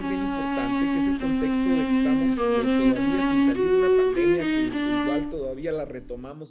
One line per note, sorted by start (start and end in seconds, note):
0.00 1.18 C#4
1.20 2.37 C4
2.37 2.63 A#3
2.63 2.92 C4
2.95 3.54 C#4
3.54 4.13 F#4
4.15 4.39 F4
4.39 4.69 D#4
4.72 5.31 D4